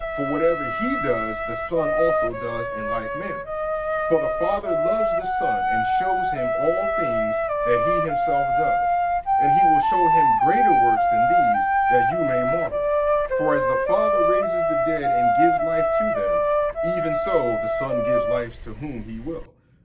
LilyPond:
\new Staff \with { instrumentName = "flute" } { \time 4/4 \tempo 4 = 104 e''2. dis''4 | cis''2 dis''2 | e''4 fis''2 e''4~ | e''4 d''4 f''2 |
g''4 a''4 g''4 f''4 | g''4 e''4 d''4 c''4 | d''4 e''4 f''4 e''4 | d''4 e''2 d''4 | }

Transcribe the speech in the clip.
For whatever he does, the Son also does in like manner. For the Father loves the Son and shows him all things that he himself does. And he will show him greater works than these, that you may marvel. For as the Father raises the dead and gives life to them, even so the Son gives life to whom he will.